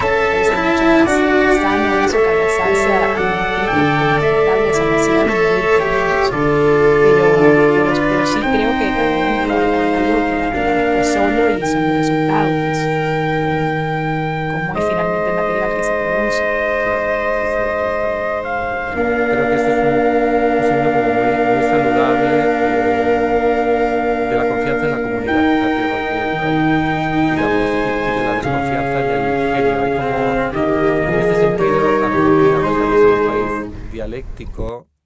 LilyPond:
<<
  \new Staff \with { instrumentName = "trumpet" } { \time 4/4 \tempo 4 = 57 a''4 fis''4 e''4 fis''8 g''8 | e''2 d''2 | g''4 f''2 g''4~ | g''2 dis''2~ |
dis''4. f''2~ f''8~ | f''1 | g''2 gis''4 f''4~ | f''4 dis''4 cis''4 c''4 | }
  \new Staff \with { instrumentName = "viola" } { \time 4/4 e''4 d''4 cis''4 d''4~ | d''4 cis''4 a'4. b'8 | c''2 ais'2~ | ais'2 c''2~ |
c''2 ais'2~ | ais'1~ | ais'2 c''4 gis'4~ | gis'4 g'8 gis'8 ais'8 g'8 gis'4 | }
  \new Staff \with { instrumentName = "cello" } { \time 4/4 a'8 e'8 fis'8 g'8 a'2~ | a'8 e'8 a'8 g'8 f'2 | dis'2 d'4 dis'4~ | dis'1~ |
dis'2 d'2~ | d'1 | dis'2. cis'4~ | cis'8 c'8 ais4 dis'2 | }
  \new Staff \with { instrumentName = "tuba" } { \time 4/4 cis'4 d'4 a8 g8 fis8 d8 | a2 d4 d'4 | c'8 ais8 gis4 ais4 dis4~ | dis2 gis2~ |
gis2 ais2~ | ais1 | dis'4 dis4 gis4 cis4~ | cis4 dis8 f8 g8 dis8 gis4 | }
>>